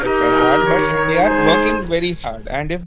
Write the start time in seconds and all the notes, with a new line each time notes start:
0.00 D#4 G4 A#4 D#5
0.62 D#3 C#5
0.91 D#4
1.21 G#3 G#4 C5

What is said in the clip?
if as Yeah. hard, but they are working very hard. And if